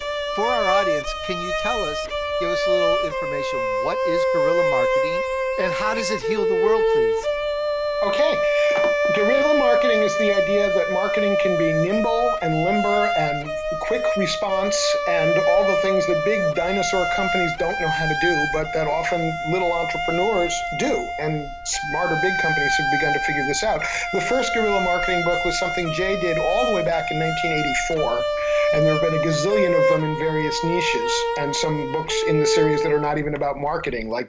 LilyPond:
\new Staff \with { instrumentName = "violin" } { \time 4/4 \tempo 4 = 58 d''4 dis''4 d''4 c''4~ | c''2 a'4 d''4~ | d''2.~ d''8 dis''8 | f''4 dis''4 d''2 |
f''4 g''4 f''2~ | f''4 g''2 f''4~ | f''4 dis''4 f''4 d''4~ | d''8 c''8 ais'2 a'4 | }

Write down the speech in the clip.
For our audience, can you tell us, give us a little information? What is guerrilla marketing and how does it heal the world, please? Okay. Guerrilla marketing is the idea that marketing can be nimble and limber and quick response and all the things that big dinosaur companies don't know how to do, but that often little entrepreneurs do. And smarter big companies have begun to figure this out. The first guerrilla marketing book was something Jay did all the way back in 1984. And there have been a gazillion of them in various niches, and some books in the series that are not even about marketing, like